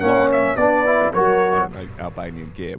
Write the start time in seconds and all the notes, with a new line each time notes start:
0.00 A#3 C#4 C#5 F#5
0.32 E5
0.56 B3 D4 B4 D5
0.85 E4
1.13 F#3 F#4 A#4 C#5